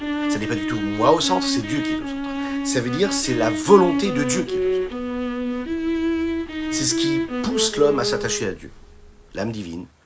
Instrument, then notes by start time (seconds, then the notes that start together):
viola
0.00 D4
0.39 D#4
1.20 C#4
1.63 D#4
2.01 C#4
2.85 B3
3.02 C#4
3.23 D#4
3.65 C#4
4.03 B3
4.47 F#3
4.90 B3
5.66 E4
6.48 D#4
6.89 E4
7.28 B3
7.51 A3
7.71 G#3